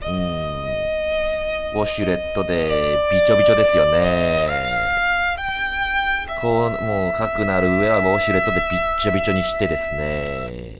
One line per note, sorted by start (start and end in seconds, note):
0.01 2.69 D#5
2.69 4.03 D5
4.03 4.48 D#5
4.48 5.37 F5
5.37 6.26 G5
6.28 10.50 E5